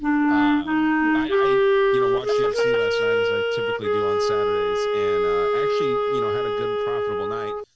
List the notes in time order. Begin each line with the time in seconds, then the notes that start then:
0.00 D4
0.63 D#4
1.28 G4
2.22 G#4
2.53 A#4
3.81 G#4